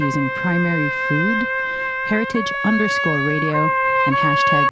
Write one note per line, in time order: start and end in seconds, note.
0.00 2.33 C5
2.33 3.51 C#5
3.53 4.11 C5
4.11 4.69 C#5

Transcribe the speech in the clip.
using primary food heritage underscore radio and hashtag